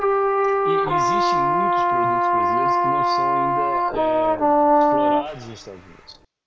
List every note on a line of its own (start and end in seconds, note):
0.00 0.87 G4
0.89 3.93 F4
3.95 4.38 D#4
4.38 5.25 D4